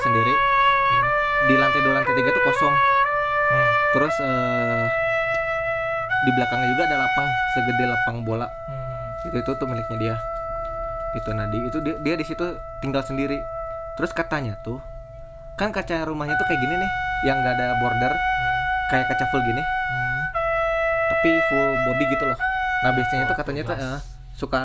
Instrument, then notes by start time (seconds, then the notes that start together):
trumpet
0.00 C#5
1.02 D5
2.05 B4
2.55 C#5
3.04 D5
4.07 E5
6.09 F#5
8.12 E5
16.27 F#5
20.33 E5
22.38 F#5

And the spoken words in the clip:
sendiri. Iya. Di lantai dua lantai tiga tuh kosong. hmm. Terus eh, di belakangnya juga ada lapang segede lapang bola. Hmm. itu itu tuh miliknya dia gitu Nadi itu dia dia di situ tinggal sendiri terus katanya tuh kan kaca rumahnya tuh kayak gini nih yang nggak ada border Hmm. kayak kaca full gini Hmm. tapi full body gitu loh nah Ya, biasanya tuh katanya tuh. Suka